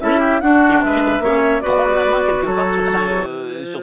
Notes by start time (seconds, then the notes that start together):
0.00 C#4 E4 A4 E5
0.19 G4
0.40 D4 F#4 F#5
0.82 G#3 B4 E5
1.19 A#3 C#4 C#5
1.60 B3 F#4 B4 D5
2.45 F#3 A4 C#5